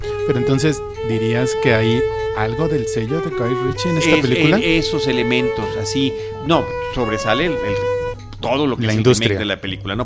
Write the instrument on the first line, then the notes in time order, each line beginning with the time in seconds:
violin
0.01 G#4
0.95 A4
3.07 G4
3.31 F#4
3.75 B4
4.24 A4
6.49 B4
6.99 C#5
7.44 B4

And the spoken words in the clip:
Pero entonces, ¿dirías que hay algo del sello de Guy Ritchie en esta película? esos elementos, así, no, sobresale el, todo lo que la es industria de la película, ¿no?